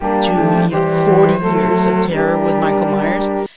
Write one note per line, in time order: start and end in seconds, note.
0.00 0.36 G3
0.00 0.34 A#3
0.00 0.70 D4
0.00 0.67 G4
0.34 0.70 F3
0.34 0.69 A3
0.69 1.40 E3
0.69 1.41 G3
0.69 1.40 G4
0.69 2.09 C5
1.40 2.09 F#3
1.40 2.08 A3
1.40 2.10 A4
2.08 3.46 G3
2.08 3.46 D4
2.08 3.46 G4
2.08 3.46 A#4